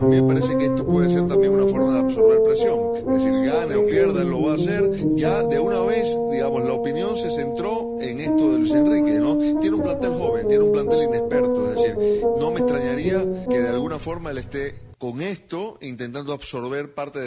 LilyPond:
\new Staff \with { instrumentName = "tuba" } { \time 4/4 \tempo 4 = 138 c4 c'4 f4 g4 | c'4 a4 ais4 c'4 | ais8 gis8 g8 f8 dis8 f8 g8 dis8 | ais1~ |
ais2. dis'4 | d'2 dis'8 cis'8 b8 ais8 | gis4 ais4 b4 ais8 gis8 | ais4 b4 fis4 b4 | }